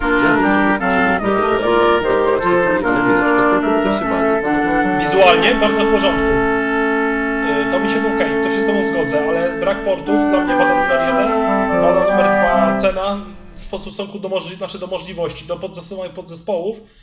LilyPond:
<<
  \new Staff \with { instrumentName = "flute" } { \time 4/4 \tempo 4 = 149 ais'2 f''4 dis''4 | d''4 c''2 ais'4 | d''4 e''2 fis''4~ | fis''4 e''2.~ |
e''1~ | e''1~ | e''4 fis''4 g''4 e''4~ | e''4 d''2 e''4 | }
  \new Staff \with { instrumentName = "oboe" } { \time 4/4 f'4 g'4 a'4 ais'4~ | ais'2 a'4 f'4~ | f'4 ais'4 a'2~ | a'1~ |
a'1~ | a'1~ | a'2 g'2 | a'2 g'2 | }
  \new Staff \with { instrumentName = "clarinet" } { \time 4/4 d'2 c'4 g'4 | f'4 g'4 f'8 dis'8 d'4~ | d'2 cis'4 d'4~ | d'4 cis'2.~ |
cis'1~ | cis'1~ | cis'4 d'2 c'4~ | c'2 b4 g4 | }
  \new Staff \with { instrumentName = "bassoon" } { \time 4/4 ais8 a8 g4 fis4 g8 a8 | ais4 dis4 f4 ais,4 | ais4 a8 g8 a4 d8 e8 | fis8 d8 a2.~ |
a1~ | a1~ | a4 d'4 b4 c'8 b8 | a8 g8 f4 g4 c4 | }
>>